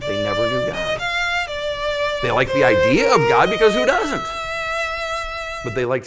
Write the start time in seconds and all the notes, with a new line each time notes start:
0.01 D5
0.73 D#5
0.98 F5
1.47 D5
2.47 C5
2.94 A#4
3.43 D#5
3.88 E5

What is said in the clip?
they never knew God. They liked the idea of God because who doesn't? But they liked